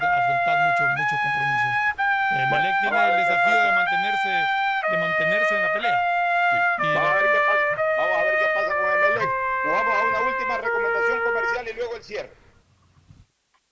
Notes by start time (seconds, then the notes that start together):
0.00 F5
0.95 G#5
1.98 G5
2.91 F5
3.86 G5
4.83 D#5
5.82 F5
6.78 D5
7.76 D#5
8.69 D5
9.19 C5
10.64 A#4